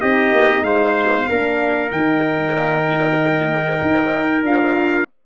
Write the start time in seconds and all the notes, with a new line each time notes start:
0.00 C4 D#4 G4 D#5
0.32 A#3
0.61 G#3 C5 F5
1.28 A#3 D4 A#4
1.91 D#3 D#4 G5
3.81 D#4
4.42 D4 F4 F5